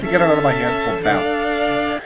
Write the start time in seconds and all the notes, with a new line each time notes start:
0.00 C#4 A4 E5 A5
1.01 D4 D5 F5